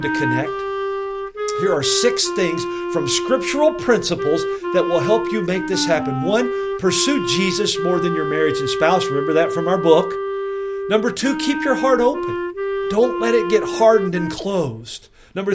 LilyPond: \new Staff \with { instrumentName = "clarinet" } { \time 4/4 \tempo 4 = 134 dis'4 g'2 gis'4 | g'4 f'2.~ | f'4~ f'16 g'4 f'4.~ f'16~ | f'16 dis'8 d'8 c'4 g'4 f'8.~ |
f'4~ f'16 g'2~ g'8.~ | g'1~ | g'4 dis'2 f'4 | g'4 f'2 g'8 dis'8 | }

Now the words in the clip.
to connect. Here are six things from scriptural principles that will help you make this happen. One, pursue Jesus more than your marriage and spouse. Remember that from our book. Number two, keep your heart open. Don't let it get hardened and closed. Number